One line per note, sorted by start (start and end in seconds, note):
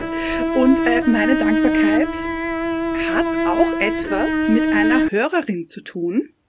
0.00 1.01 E4
1.01 2.01 D#4
2.01 4.04 E4
4.06 5.08 D#4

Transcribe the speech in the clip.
Und äh, meine Dankbarkeit hat auch etwas mit einer Hörerin zu tun